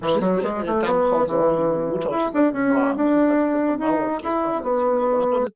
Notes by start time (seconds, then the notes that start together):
0.01 E3
0.20 F#3
0.42 G#3
0.66 A3
0.84 B3
1.27 E3
2.10 E4
2.33 D4
2.53 C#4
2.96 D4
3.78 D#4
4.23 E4
4.63 B3